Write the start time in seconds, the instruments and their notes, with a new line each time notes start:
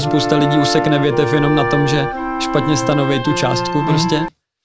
0.00 bassoon D4, clarinet F4, oboe A4, flute F5
1.07 bassoon A#3, oboe D5, flute G5
2.10 bassoon C4, clarinet E4, oboe C5
3.22 bassoon F3, clarinet F4, flute A5
3.76 clarinet E4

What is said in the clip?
spousta lidí usekne větev jenom na tom, že špatně stanoví tu částku prostě. Mm.